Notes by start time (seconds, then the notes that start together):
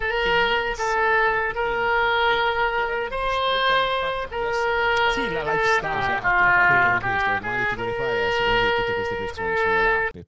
0.00 A#4
0.78 A4
1.54 A#4
3.10 C5
4.31 A#4
5.45 A4
5.82 G4
6.23 F4
7.01 G4
7.42 G#4
7.77 A#4
9.36 A4